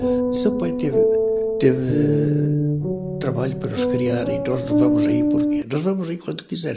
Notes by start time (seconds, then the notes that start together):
0.00 B3
0.90 A3
1.88 D3
2.83 F#3
3.75 B3
4.22 C#4
4.68 D4